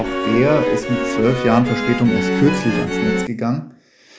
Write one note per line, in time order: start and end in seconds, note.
0.00 0.42 A#3
0.00 0.40 C#4
0.00 0.63 F#4
0.00 0.43 C#5
0.40 0.82 B3
0.40 0.81 D#4
0.40 0.81 B4
0.63 0.81 G#4
0.81 1.23 A#3
0.81 1.23 C#4
0.81 1.63 F#4
0.81 1.22 C#5
1.23 1.64 B3
1.23 2.03 B3
1.23 1.64 D#5
1.64 2.03 G#3
1.64 2.04 G#4
1.64 2.04 F5
2.03 2.64 F#3
2.03 2.44 C#4
2.03 2.44 A4
2.03 2.45 F#5
2.44 2.87 D4
2.44 2.64 B4
2.44 2.86 G#5
2.65 2.85 F3
2.65 2.88 G#4
2.85 3.25 F#3
2.85 3.07 C#4
2.85 3.27 A4
2.85 3.27 F#5
3.10 3.27 C4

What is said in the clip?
Auch der ist mit zwölf Jahren Verspätung erst kürzlich ans Netz gegangen.